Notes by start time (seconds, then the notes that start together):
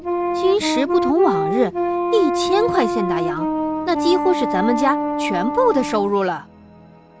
0.00 F4
0.58 D#4
0.86 F4
1.12 G4
1.69 F4
3.34 D#4
3.89 D4